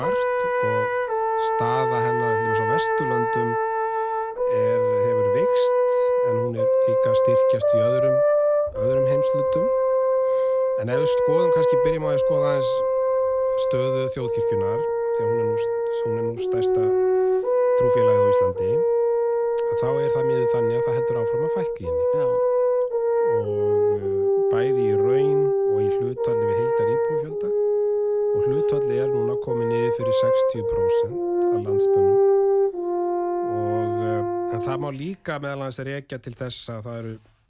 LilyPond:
\new Staff \with { instrumentName = "horn" } { \time 4/4 \tempo 4 = 55 b'4 a'2. | b'2 c''4 d''4 | c''2 b'4 c''4~ | c''4 ais'2 fis'4 |
b'4 ais'2. | b'4 ais'8 gis'8 g'2 | ais'4 gis'2 ais'8 c''8 | ais'8 f'8 g'4 f'2 | }